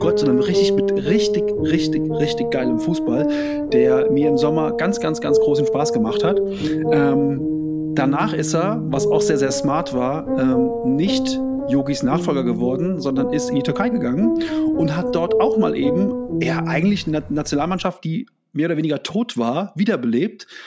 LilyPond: \new Staff \with { instrumentName = "tuba" } { \time 4/4 \tempo 4 = 114 gis4 g4 gis4 dis4 | ais4 dis'4 d'4 a4 | ais2 a4 ais8 gis8 | g8 dis8 ais4 dis2~ |
dis4 gis4 cis'4. c'8 | ais4 c'4 cis'4 f4 | fis4 b2 e'8 dis'8 | cis'8 b8 a4 b4 e4 | }